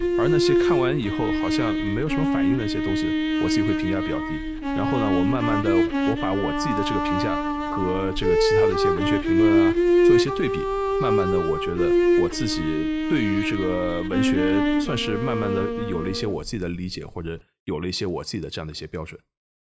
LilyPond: \new Staff \with { instrumentName = "viola" } { \time 4/4 \tempo 4 = 117 f'2 dis'2 | cis'4 dis'2.~ | dis'4 cis'4. d'8 e'8 cis'8 | d'1 |
a'4 g'8 d'8 e'4 f'4 | g'2. f'4 | dis'2.~ dis'8 c'8 | d'4 ais2. | }